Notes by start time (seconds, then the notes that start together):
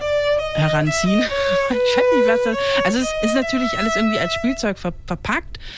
0.00 D5
0.38 D#5
0.86 E5
1.06 D#5
1.29 C#5
1.71 B4
2.52 C#5
3.00 D#5
3.41 E5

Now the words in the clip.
heranziehen. Ich weiß nicht, was das. Also es ist natürlich alles irgendwie als Spielzeug ver verpackt,